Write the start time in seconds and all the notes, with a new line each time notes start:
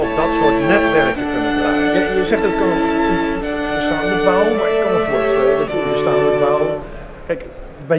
0.00 A3 E4 C#5 A5
0.60 G5
1.15 D4 A4 F#5
2.27 C#4 E4 A5
3.41 D4 F#5
3.97 A4 D5
4.54 A3 E5
5.09 G4 C#5
5.67 D3 F#4 A4 D5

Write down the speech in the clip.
op dat soort netwerken kunnen draaien. Ja, je zegt dat kan ook in bestaande bouw, maar ik kan me voorstellen dat je in bestaande bouw. Kijk, bij